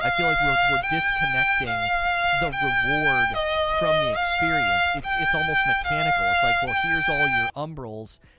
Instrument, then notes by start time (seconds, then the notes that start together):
violin
0.00 F5
0.82 G5
1.66 F5
2.52 G5
3.34 D#5
4.15 F5
5.03 G5
5.84 F5
6.67 G5